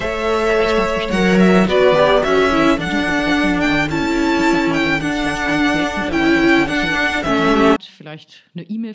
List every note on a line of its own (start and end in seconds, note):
0.00 1.08 A3
0.00 1.11 A4
0.00 1.67 C#5
0.00 1.10 E5
1.10 1.67 F#3
1.10 1.66 A#4
1.10 1.38 F#5
1.39 1.67 E5
1.66 2.22 B3
1.66 1.94 F#4
1.66 2.24 B4
1.66 2.23 D5
1.95 2.22 G4
2.22 2.77 C#4
2.22 2.50 F#4
2.22 7.51 A4
2.22 2.78 E5
2.51 2.78 E4
2.77 3.88 D4
2.77 3.89 D4
2.77 3.60 F#5
3.60 3.88 G5
3.88 4.99 C#4
3.88 5.00 E4
3.88 4.73 A5
4.73 5.00 G5
5.00 6.11 D4
5.00 6.11 F#5
6.11 6.67 C#4
6.11 6.66 E4
6.11 6.67 G5
6.67 7.22 D4
6.67 7.24 D4
6.67 7.22 F#5
7.22 7.76 A3
7.22 7.76 C#4
7.22 7.76 E5
7.51 7.76 G4